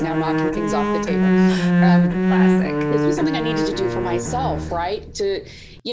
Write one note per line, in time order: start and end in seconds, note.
0.00 0.53 D#3
0.53 1.06 G#3
1.08 1.56 F#3
1.56 2.09 F3
2.13 2.64 F#3
2.64 3.17 D3
3.20 3.71 D#3
3.71 4.25 A#2
4.26 4.79 D#2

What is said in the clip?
now knocking things off the table. Um, Classic. This was something I needed to do for myself, right? To, you